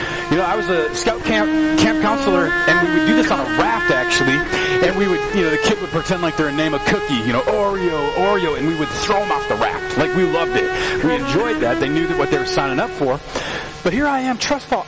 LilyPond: \new Staff \with { instrumentName = "cello" } { \time 4/4 \tempo 4 = 147 f'2. dis'4~ | dis'4 cis'4 f'4 dis'4 | cis'8 dis'8 f'2 fis'4 | gis'4 a'4 gis'2~ |
gis'2. ais'4~ | ais'4 gis'2. | fis'2. b8 cis'8 | dis'8 e'8 fis'2. | }